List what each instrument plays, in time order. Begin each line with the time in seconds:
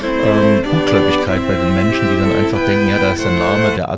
0.00 cello A3, viola C4, violin E4 C5
0.62 cello B3, violin D4 D5, viola G4
1.27 violin C4 E5, cello C4, viola E4
1.90 violin G4
2.23 violin A4
2.52 cello B3, violin B4 G5
3.17 cello A3, violin C5 F#5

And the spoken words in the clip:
ähm, Gutgläubigkeit bei den Menschen, die dann einfach denken, ja, da ist der Name der,